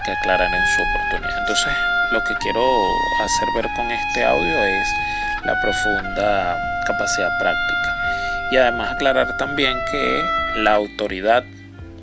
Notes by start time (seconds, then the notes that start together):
0.00 G#5
1.21 F5
2.39 A#5
3.61 G#5
5.42 F#5
6.03 F5
9.61 E5